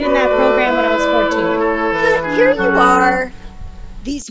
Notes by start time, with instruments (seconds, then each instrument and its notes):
0.00 bassoon B3, clarinet F#4, oboe B4, flute D5
0.30 bassoon A3
0.63 bassoon G#3, clarinet E4, flute E5
0.97 flute D5
1.28 bassoon A3, flute C#5
1.59 oboe A4
1.91 bassoon E3, flute B4
2.22 clarinet D4, oboe G#4
2.54 bassoon F#3, clarinet C#4, oboe F#4, flute A4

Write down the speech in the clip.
in that program when I was 14. But here you are, these